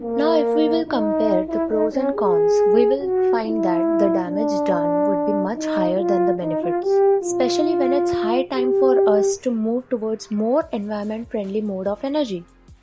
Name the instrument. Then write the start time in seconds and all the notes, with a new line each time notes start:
horn
0.00 A#3
0.86 D#4
1.47 E4
1.69 D#4
1.92 C#4
2.13 G#4
2.99 F#4
3.44 E4
4.25 D4
5.54 D#4
5.95 F4
6.41 D#4
6.62 F4
6.82 G4
7.21 F4
8.53 G4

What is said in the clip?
Now, if we will compare the pros and cons, we will find that the damage done would be much higher than the benefits especially when it's high time for us to move towards more environment friendly mode of energy.